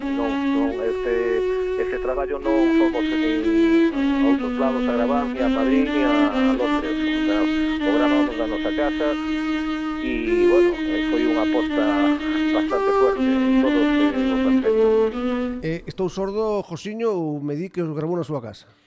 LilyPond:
\new Staff \with { instrumentName = "viola" } { \time 4/4 \tempo 4 = 123 cis'4. fis'2~ fis'8~ | fis'4 e'4 dis'4 e'4 | cis'4 b2 c'4 | d'4 c'8 d'8 dis'2 |
d'4 dis'2.~ | dis'4 f'4 dis'2 | d'4 dis'4 g'4 c'4 | d'4 c'4 a4 b4 | }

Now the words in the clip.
Non, non este, este traballo non fomos nin a outros lados a gravar, ni a Madrid, ni a Londres. O sea, o gramamos na nosa casa, e, bueno, eh, foi unha aposta bastante fuerte en todos eh, os aspectos. Eh, estou sordo, Josiño, ou me di que os grabou na súa casa?